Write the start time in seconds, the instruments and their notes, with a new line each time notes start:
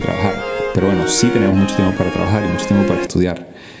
0.00 cello A#3, viola A#4, violin C#5 F5
0.38 viola G#4, violin C5
0.76 cello D#4, viola F#4, violin A#4 F#5
1.15 cello C#4, viola F4
1.53 cello C4, viola D#4, violin D#5 G#5
1.94 cello A#3, violin C#5
2.33 cello G#3, violin C5
2.69 cello C#4, viola F4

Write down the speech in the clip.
trabajar, pero bueno, sí tenemos mucho tiempo para trabajar y mucho tiempo para estudiar.